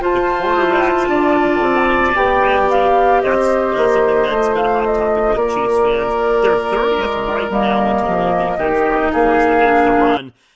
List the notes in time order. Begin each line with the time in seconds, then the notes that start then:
0.00 F4 C5 A5
0.55 E4
1.08 D4 D5
1.60 C4
2.15 B3 G4 G5
2.69 F5
3.21 C4 C5 D#5
3.76 A#3
4.28 A3 F4
4.55 F5
4.84 D#5
5.35 A#3 A#4 D5
6.97 G#3
7.49 G3 A#3 D#5
8.07 F3
8.57 D#3 D#4 G4
9.12 A#3 G#4 F5
9.64 D4